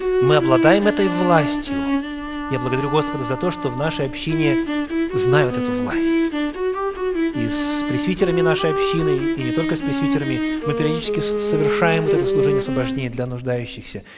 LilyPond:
\new Staff \with { instrumentName = "viola" } { \time 4/4 \tempo 4 = 147 fis'4 e'4 d'2 | cis'4 d'2.~ | d'2~ d'8 e'4 d'8 | e'8 fis'4 b4 e'4 d'8 |
fis'8 g'8 fis'8 e'8 d'2 | fis'4 g'4 fis'8 e'8 dis'4 | cis'4 dis'4 ais4 gis4~ | gis4. g16 f16 g4 c'4 | }